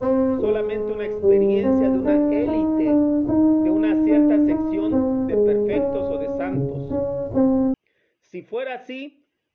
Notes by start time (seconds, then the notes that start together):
0.01 C4
0.41 G#3
1.22 G3
1.62 C4
2.05 D4
2.47 D#4
2.85 D4
3.27 D#4
4.08 D4
4.50 D#4
4.91 C4
5.30 G#3
5.72 C#4
6.53 C#3
6.89 C#4
7.34 C4